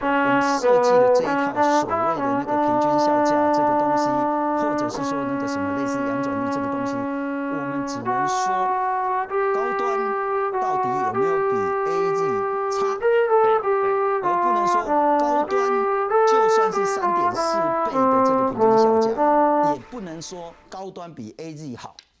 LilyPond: \new Staff \with { instrumentName = "trombone" } { \time 4/4 \tempo 4 = 97 cis'4 b4 cis'8 d'8 e'8 cis'8 | d'1 | cis'1~ | cis'4 fis'2 g'4~ |
g'4 fis'4 g'2~ | g'4 ais'8 a'8 g'4 f'4 | d'4 g'4 a'4 g'8 f'8 | e'4 c'4 a4 d'4 | }